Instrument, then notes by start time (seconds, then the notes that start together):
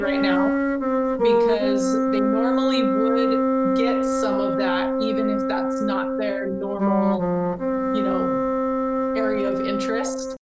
bassoon
0.00 C#4
0.79 C4
1.17 A#3
1.57 C4
6.78 G3
7.17 F3
7.57 C4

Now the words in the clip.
right now. because they normally would get some of that, even if that's not their normal, you know, area of interest.